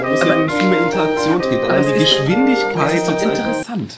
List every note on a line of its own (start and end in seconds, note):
0.00 0.45 C4
0.00 0.47 G4
0.00 0.48 C5
0.00 0.47 D#5
0.47 0.91 D4
0.47 0.92 F4
0.47 1.36 A#4
0.47 0.92 F5
0.91 1.14 D#4
0.91 1.16 D#4
0.91 1.37 G5
1.16 1.39 D4
1.16 1.38 F4
1.36 1.63 C4
1.36 1.84 G4
1.36 2.27 C5
1.36 2.29 D#5
1.63 1.82 A#3
1.82 2.05 G#3
1.82 2.27 G#4
2.07 2.29 G3
2.27 2.51 G#3
2.27 2.72 D4
2.27 3.41 A#4
2.27 2.74 F5
2.51 2.73 G3
2.73 3.18 F3
2.73 3.63 D#4
2.73 3.63 G5
3.19 3.42 G3
3.41 3.63 D#3
3.41 3.63 C5